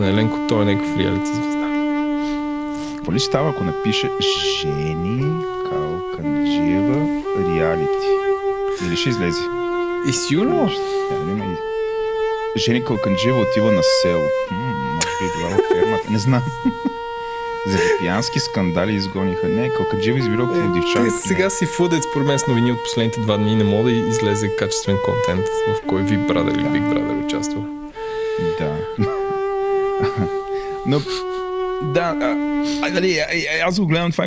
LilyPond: \new Staff \with { instrumentName = "violin" } { \time 4/4 \tempo 4 = 58 d'2. g'4~ | g'4 fis'4 d'4 g'4~ | g'8 f'4. g'4 a'4~ | a'8 c''4. ais'4 a'8 ais'8~ |
ais'2~ ais'8 a'4 f'8~ | f'8 ais'2 a'4. | b'8 a'8 d'2 a'4 | g'2 fis'4 d'4 | }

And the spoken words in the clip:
на Еленко, той е някакъв реалити звезда. Какво ли става, ако напише Жени Калканджиева реалити? Дали ще излезе? И сигурно. И... Жени Калканджиева отива на село. М, може би е била във фермата. Не знам. Заради пиянски скандали изгониха. Не, Калканджиева избира плодивчанка. Е, сега си фудят според мен с новини от последните два дни. Не мога да излезе качествен контент, в кой Big Brother или Да. Big Brother участва. Да. Но, да, а, нали, аз го гледам това